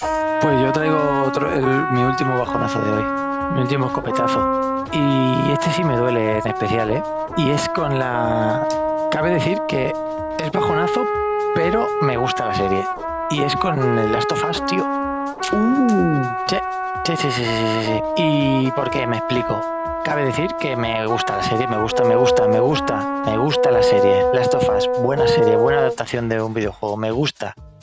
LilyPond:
\new Staff \with { instrumentName = "trombone" } { \time 4/4 \tempo 4 = 74 dis'4 cis'4 fis'4 cis'4~ | cis'4 c'4 e'2 | fis'8 dis'8 e'4 dis'2~ | dis'4 gis'2 fis'4 |
e'8 fis'8 gis'4 cis'4 fis'4~ | fis'4. e'8 dis'4 e'4~ | e'2 fis'4 b4 | cis'4 b2 ais4 | }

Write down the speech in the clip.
Pues yo traigo otro, el- mi último bajonazo de hoy. Mi último escopetazo. Y este sí me duele en especial, ¿eh? Y es con la. Cabe decir que es bajonazo, pero me gusta la serie. Y es con el Last of Us, tío. Uh. Sí, sí, sí, sí, sí, sí, sí. ¿Y por qué? Me explico. Cabe decir que me gusta la serie, me gusta, me gusta, me gusta, me gusta la serie. Last of Us, buena serie, buena adaptación de un videojuego, me gusta.